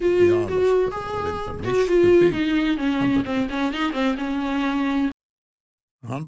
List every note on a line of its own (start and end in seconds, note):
0.01 0.47 F4
0.48 0.91 F#4
0.91 1.60 G#4
1.64 1.87 F#4
1.87 2.32 F4
2.32 2.77 D#4
2.77 3.23 C#4
3.24 3.48 C4
3.49 3.72 C#4
3.72 3.92 D#4
3.92 4.15 C4
4.17 5.10 C#4